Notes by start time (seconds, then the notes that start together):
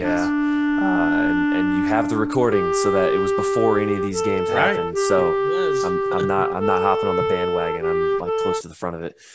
0.00 D4
2.47 G4
4.11 A4
4.92 G4
6.57 A4
7.80 G4
8.22 A4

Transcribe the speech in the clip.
Yes. Uh, and and you have the recording so that it was before any of these games Right. happened. So I'm I'm not I'm not hopping on the bandwagon. I'm like close to the front of it.